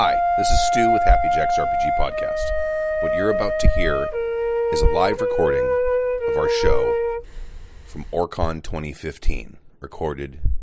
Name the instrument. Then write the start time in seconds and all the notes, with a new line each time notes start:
flute
0.00 F5
2.05 D#5
4.12 A#4
5.17 B4
6.19 A#4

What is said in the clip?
Hi, this is Stu with Happy Jack's RPG Podcast. What you're about to hear is a live recording of our show from OrcCon 2015, recorded